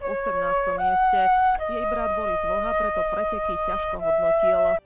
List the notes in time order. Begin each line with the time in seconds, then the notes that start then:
0.00 C#5
0.77 F#5
1.57 D#5
3.99 E5